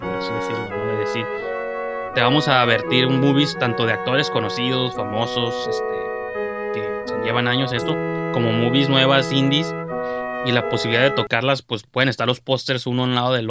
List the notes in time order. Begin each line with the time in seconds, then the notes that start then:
0.00 F#3 C#4 A#4 F#5
0.69 G#3 G#4 B4 E5
1.39 A#3 F#4 C#5
2.12 B3 B4 D#5
2.82 E3 G#4 C#5
3.52 F#3 F#4 A#4
4.94 B3 B4 D#5
5.63 A3
6.33 G#3 G#4
7.04 B3 A4
7.42 F#4
7.74 E3 G#4 E5
9.87 B3 F#4 D#5
10.56 A#3 G#4 E5
10.91 G#3